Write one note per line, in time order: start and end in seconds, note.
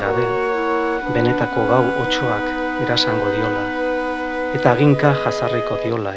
0.00 1.01 A#3
0.00 0.51 F#4
0.00 0.98 C#5
0.00 4.90 F#5
0.51 1.00 E4
1.00 5.92 B3
1.00 1.47 D4
1.00 5.92 B4
1.47 1.97 C#4
2.01 4.93 D#4
4.90 5.92 G#4
4.90 5.89 D#5